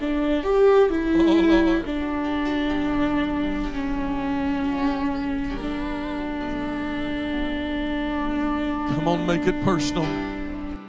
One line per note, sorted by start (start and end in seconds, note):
0.00 0.43 D4
0.43 0.89 G4
0.89 1.83 E4
1.85 3.72 D4
3.72 5.59 C#4
5.61 10.76 D4